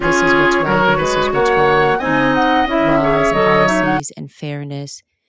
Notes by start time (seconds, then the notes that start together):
0.00 C#4 F4 G#4 C#5
0.65 F#3 F#4 A#4
0.97 G#3 B4
1.33 A#3 C#5 F#5
1.98 C4 D#4 D#5 G#5
2.33 F#5
2.66 C#4 E4 E5
3.01 G#4 C#5
3.33 F#3 A4 D#5
3.65 D#4 E5
3.84 F#5